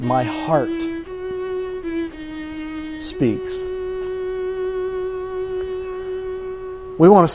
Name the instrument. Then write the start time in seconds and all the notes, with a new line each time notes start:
viola
0.02 D#4
0.52 E4
1.06 F#4
1.83 E4
2.12 D#4
3.11 F#4